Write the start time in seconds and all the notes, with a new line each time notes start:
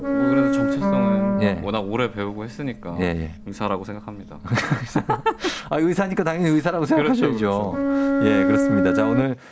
0.00 C#4
0.79 G3
1.55 G#3
7.70 C#4